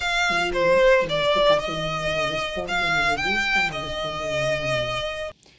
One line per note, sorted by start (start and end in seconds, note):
0.00 0.51 F5
0.53 1.06 C5
1.09 1.59 D5
1.59 2.65 D#5
2.68 3.16 F5
3.16 3.70 G5
3.72 5.31 D#5